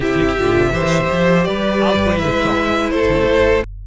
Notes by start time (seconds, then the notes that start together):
0.00 C3 E4 G4 E5
0.38 D3 F4
0.71 E3 G4 C5
1.11 F3
1.44 G3 B4 D5
2.17 G#3 E4 E5
2.90 A3 A4 C5